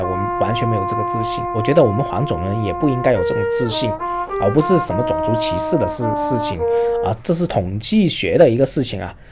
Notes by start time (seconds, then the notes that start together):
0.00 F4
3.14 A#4
3.70 D#4
3.99 F4
4.29 G4
4.59 F4
4.88 D#4
5.99 D4
6.56 A#3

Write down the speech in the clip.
我们完全没有这个自信。我觉得我们黄种人也不应该有这种自信，而不是什么种族歧视的事事情啊，这是统计学的一个事情啊。